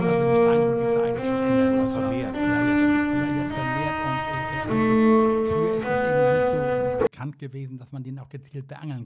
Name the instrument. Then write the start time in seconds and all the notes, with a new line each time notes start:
double bass
0.00 A#3
1.17 C4
2.34 D4
3.50 D#4
4.68 A3
5.83 B3